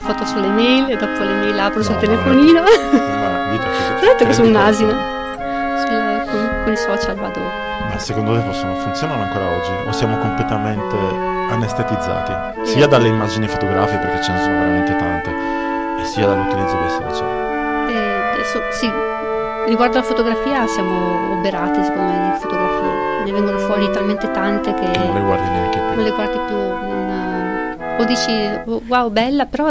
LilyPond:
<<
  \new Staff \with { instrumentName = "flute" } { \time 4/4 \tempo 4 = 67 gis'4 dis''2 f''4 | g''4 gis''4 f''4 dis''4 | gis''4 f''2 fis''4 | a''4 e''4 cis''4 fis''4~ |
fis''8 g''8 a''4 g''4 fis''4 | f''8 e''2~ e''8 a''4 | fis''8 g''8 a''4 d''4 e''8 fis''8 | g''4 fis''2 e''4 | }
  \new Staff \with { instrumentName = "oboe" } { \time 4/4 dis'4 gis'4 c''4 cis''4~ | cis''4 dis''4 cis''4 gis'4 | c''4 cis''2. | b'8 cis''8 b'4 a'2~ |
a'2 b'8 cis''8 d''4~ | d''2 cis''2 | a'4 d''8 c''8 b'4 g'8 a'8 | b'2~ b'8 a'8 gis'4 | }
  \new Staff \with { instrumentName = "clarinet" } { \time 4/4 c'4 dis'4 gis'2 | ais'4 gis'2.~ | gis'2. cis'4 | fis'4 b4 e'4 d'4~ |
d'4 e'4 d'8 e'8 fis'8 d'8 | b'4 a'2 e'4 | d'8 e'8 fis'4 g'8 fis'8 e'4~ | e'2 dis'4 b4 | }
  \new Staff \with { instrumentName = "bassoon" } { \time 4/4 gis4 c'4 gis4 cis'4 | c'8 ais8 c'4 cis'4 c'8 ais8 | gis4 cis'4. b8 a8 gis8 | fis4 gis4 a4 d4 |
d'4 cis'4 b4 a4 | gis4 a2. | d'4 d4 g4 c'4 | b8 a8 b4 b,4 e4 | }
>>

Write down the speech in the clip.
foto sulle mail, e dopo le mail apro No, sul ma non è- telefonino. Ma Vito, ci- ho detto che sono un'asina. Sul- con, con i social vado. Ma secondo te possono, funzionano ancora oggi? O siamo completamente anestetizzati? Sì. Sia dalle immagini fotografiche, perché ce ne sono veramente tante, e sia dall'utilizzo dei social. E adesso, sì, riguardo alla fotografia siamo oberati, secondo me, di fotografie. Ne vengono fuori talmente tante che, Che non le guardi neanche più. non le guardi più. non, eh, o dici, oh, wow, bella, però